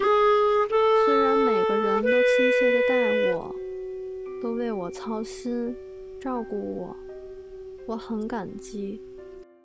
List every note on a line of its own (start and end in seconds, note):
0.00 0.67 G#4
0.69 2.03 A4
2.03 3.37 B4
3.37 9.44 F#4